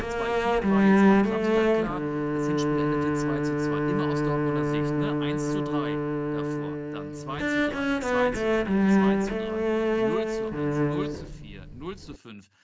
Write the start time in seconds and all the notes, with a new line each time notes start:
0.00 A#3
0.62 G3
1.24 A3
1.87 D3
7.39 D4
7.73 C#4
8.02 B3
8.34 A3
8.66 G3
9.29 A3
10.52 D3